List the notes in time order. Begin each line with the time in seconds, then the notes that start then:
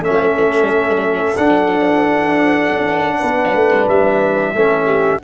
0.00 A3 C#4 E5
0.07 A4
1.36 D4 F#5
2.71 C#4
3.18 B3 B4
3.54 A3
3.87 G3 E5
4.52 A3 C#4 A4
4.85 G4